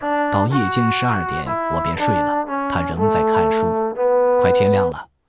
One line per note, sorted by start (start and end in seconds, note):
0.01 0.50 D4
0.51 1.46 F#4
1.46 1.95 E4
1.98 2.46 D4
2.46 2.96 C#4
2.97 3.95 A3
3.95 4.92 B3